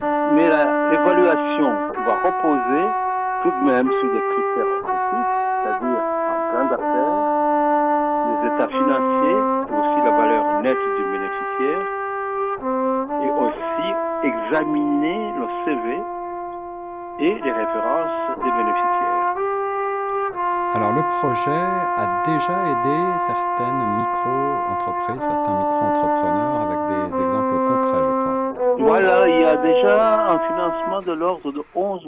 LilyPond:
\new Staff \with { instrumentName = "trombone" } { \time 4/4 \tempo 4 = 62 d'2 fis'2 | g'4 fis'4 e'4 d'4~ | d'4 c'4 d'4 g'4~ | g'4 c'8 d'8 e'4 f'4~ |
f'2 e'4 f'4 | g'4 f'2.~ | f'2 d'2 | c'4. b16 a16 b4 e'4 | }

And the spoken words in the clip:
Mais l'évaluation va reposer tout de même sur des critères objectifs, c'est-à-dire un plan d'affaires, les états financiers, aussi la valeur nette du bénéficiaire, et aussi examiner le CV et les références des bénéficiaires. Alors le projet a déjà aidé certaines micro-entreprises, certains micro-entrepreneurs avec des exemples concrets, je crois. Voilà, il y a déjà un financement de l'ordre de 11